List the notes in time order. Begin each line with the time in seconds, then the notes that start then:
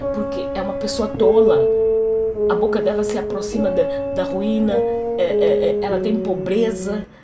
0.00 C#4
1.17 A3
2.33 G#3
3.54 C#4
4.70 A#3
5.27 G#3
5.89 F#3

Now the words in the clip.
Porque é uma pessoa tola. A boca dela se aproxima da, da ruína, é, é, é, ela tem pobreza,